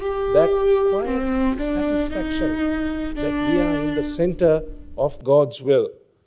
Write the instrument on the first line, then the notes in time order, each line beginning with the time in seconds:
viola
0.00 G4
1.04 C4
1.57 D4
2.10 D#4
3.15 D4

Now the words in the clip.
that quiet satisfaction that we are in the center of God's will.